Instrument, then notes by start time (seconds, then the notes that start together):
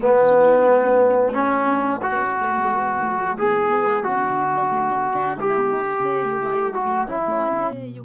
trombone
0.01 B3
1.33 C#4
2.02 F#4
3.37 G#4
4.03 F#4
5.39 G4
6.73 F#4
7.08 E4